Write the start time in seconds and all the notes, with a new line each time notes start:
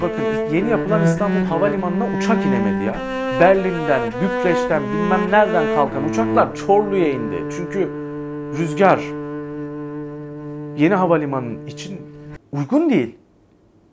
0.00 A3
0.60 D3
0.88 E3
1.19 F#3
1.49 D3
1.76 G3
2.95 C4
3.55 A#3
4.12 B3
4.72 G#3
5.29 A3
5.89 A2
6.46 D3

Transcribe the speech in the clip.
Bakın yeni yapılan İstanbul Havalimanı'na uçak inemedi ya. Berlin'den, Bükreş'ten bilmem nereden kalkan uçaklar Çorlu'ya indi. Çünkü rüzgar yeni havalimanı için uygun değil.